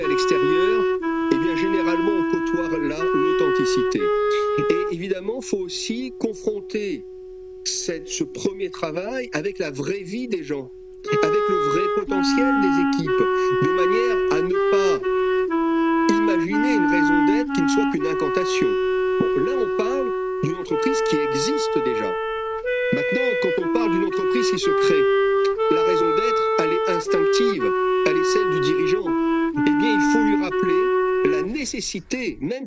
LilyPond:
\new Staff \with { instrumentName = "clarinet" } { \time 4/4 \tempo 4 = 61 fis'4 e'2 fis'4 | gis'4 fis'2.~ | fis'2.~ fis'16 gis'8.~ | gis'16 cis'4 fis'4. g'8 fis'8 e'16~ |
e'8. d'4 cis'8 fis'4.~ fis'16~ | fis'4 a'2 b'4 | e'8 fis'8 g'4 a'4. g'8 | fis'4. e'8 d'4 fis'4 | }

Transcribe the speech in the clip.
à l'extérieur, eh bien, généralement, on côtoie là l'authenticité. Et évidemment, il faut aussi confronter ce premier travail avec la vraie vie des gens, avec le vrai potentiel des équipes, de manière à ne pas imaginer une raison d'être qui ne soit qu'une incantation. Bon, là, on parle d'une entreprise qui existe déjà. Maintenant, quand on parle d'une entreprise qui se crée, la raison d'être, elle est instinctive, elle est celle du dirigeant. Eh bien, il faut lui rappeler la nécessité, même